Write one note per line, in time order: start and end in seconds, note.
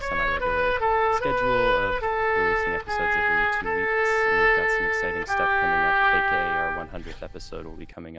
0.00 0.40 C#5
0.40 0.80 B4
0.80 1.20 A4
1.20 2.01 B4
2.01 2.82 A4
2.86 3.64 G#4
3.64 5.26 A4
5.27 6.89 G4